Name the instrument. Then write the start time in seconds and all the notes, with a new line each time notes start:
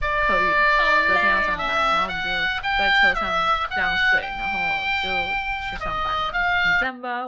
oboe
0.01 D5
1.58 E5
2.08 F#5
2.63 G5
3.14 E5
3.70 F#5
4.21 G5
5.80 D#5
6.33 F5